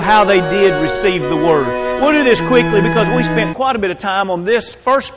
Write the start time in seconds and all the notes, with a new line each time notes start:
0.00 A#3 F#4 C#5 F#5
1.18 B3 B4 D#5
2.36 E3 E4 G#5
2.98 D#4